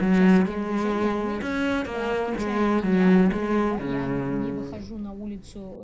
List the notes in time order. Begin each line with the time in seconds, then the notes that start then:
0.00 F#3
0.45 G#3
1.42 C#4
1.85 A#3
2.37 G#3
2.82 F#3
3.32 G#3
3.78 C#3